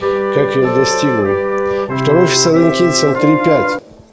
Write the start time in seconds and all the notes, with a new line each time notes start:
0.00 G3 G4 B4 D5
0.60 F#3 A4 C5
1.24 G3 G4 B4
1.87 C3 E4 G4 C5
2.52 C4 G4 C5 E5
3.14 D4 F4 F5
3.48 B4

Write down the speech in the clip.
Как ее достигнуть? 2 Фессалоникийцам 3.5.